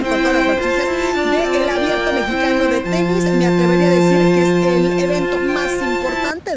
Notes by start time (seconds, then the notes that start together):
0.00 C4 E4 C5 G5
0.57 F4 A5
0.86 E4
1.13 D4 D5
1.42 C4
1.71 A#3 G5
2.27 C4 E4 C5
2.83 F3 F4 A5
5.22 F4
5.46 G5
5.80 A5
6.04 E4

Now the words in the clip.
y con todas las noticias, del el abierto mexicano de tenis. Me atrevería a decir que es el evento más importante